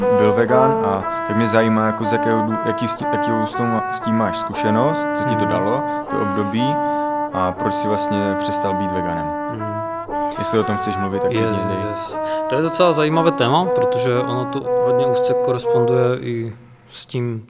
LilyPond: \new Staff \with { instrumentName = "trombone" } { \time 4/4 \tempo 4 = 119 b4 a4 e'2 | d'4 e'4 d'4 fis'4 | e'4 d'2. | cis'4 d'4. cis'8 d'4~ |
d'2. e'4 | d'8 e'8 fis'4 b8 e'4. | dis'4 e'4 cis'4 b4 | cis'4 b2 ais4 | }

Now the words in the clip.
byl vegan a tak mě zajímá, jako z jakého, jaký, jaký s tím máš zkušenost, co ti to mhm. dalo, to období a proč jsi vlastně přestal být veganem. Mm. Jestli o tom chceš mluvit, tak yes, dej. Yes. To je docela zajímavé téma, protože ono to hodně úzce koresponduje i s tím